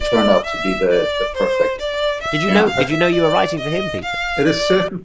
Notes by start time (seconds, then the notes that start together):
0.00 D5
0.43 E5
0.91 D5
1.34 C5
1.79 D5
2.20 E5
2.66 F5
2.89 E5
3.12 D5
3.57 D#5
4.01 F5
4.45 D5